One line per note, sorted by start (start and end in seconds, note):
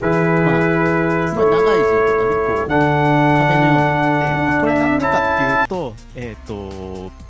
0.00 1.35 E3
0.00 2.68 E4
0.00 1.34 G#4
0.00 1.35 B4
1.34 2.67 A3
1.34 5.65 A4
1.34 2.68 C#5
2.67 4.32 D3
2.67 5.00 D4
2.67 4.65 F#5
4.32 4.98 D4
4.65 4.98 E5
4.98 5.65 C#4
4.98 5.65 E4
4.98 5.65 A5